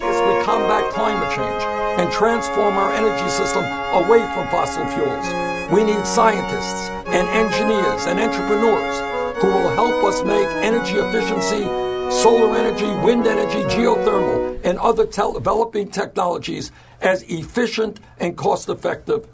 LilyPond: <<
  \new Staff \with { instrumentName = "violin" } { \time 4/4 \tempo 4 = 132 cis''4 dis''4 f''4 dis''4~ | dis''4 f''2.~ | f''2.~ f''8 gis''8~ | gis''8 fis''2. gis''8~ |
gis''4 fis''8 f''2~ f''8~ | f''8 fis''2 gis''4 fis''8~ | fis''4 e''8 dis''2~ dis''8~ | dis''4 cis''4. b'4. | }
  \new Staff \with { instrumentName = "flute" } { \time 4/4 ais'4 c''4 cis''4 c''4~ | c''4 cis''2. | gis'1~ | gis'8 ais'2. cis''8~ |
cis''8 c''4 cis''2~ cis''8~ | cis''4. b'2~ b'8~ | b'8 ais'4 fis'2~ fis'8 | gis'2 fis'2 | }
  \new Staff \with { instrumentName = "saxophone" } { \time 4/4 f'4 fis'4 gis'2~ | gis'1 | cis'1~ | cis'2.~ cis'8 gis'8~ |
gis'1~ | gis'8 cis'4 dis'4 e'8 dis'8 cis'8 | b8 cis'4 b2~ b8~ | b2 ais4 dis'4 | }
  \new Staff \with { instrumentName = "bassoon" } { \time 4/4 ais4 dis4 cis4 gis4~ | gis4 cis2.~ | cis2~ cis8 cis'4 f8~ | f8 fis2. f8 |
fis8 gis4 cis'2~ cis'8 | b8 ais4 b4 e4 fis8~ | fis4. b,4 b4 ais8 | gis8 fis8 e4 fis4 b,4 | }
>>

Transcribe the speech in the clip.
As we combat climate change and transform our energy system away from fossil fuels, we need scientists and engineers and entrepreneurs who will help us make energy efficiency, solar energy, wind energy, geothermal, and other te- developing technologies as efficient and cost effective